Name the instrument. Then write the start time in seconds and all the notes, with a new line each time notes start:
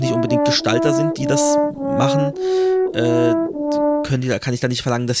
horn
0.00 E4
0.28 D4
0.57 E4
1.18 D4
1.73 C#4
2.33 F#4
2.93 E4
3.53 D4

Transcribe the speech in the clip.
nicht unbedingt Gestalter sind, die das machen, äh, können die, kann ich da nicht verlangen, dass